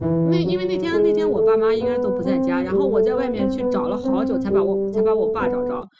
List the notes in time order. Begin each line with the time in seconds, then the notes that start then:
0.00 E3
0.44 F#3
0.92 G#3
1.35 A3
1.80 B3
2.23 C4
2.69 G3
2.91 A3
3.12 B3
3.37 C4
3.58 B3
4.03 C4
4.49 G3
4.93 A3
5.40 B3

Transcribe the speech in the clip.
那因为那天那天我爸妈应该都不在家，然后我在外面去找了好久才把我才把我爸找着。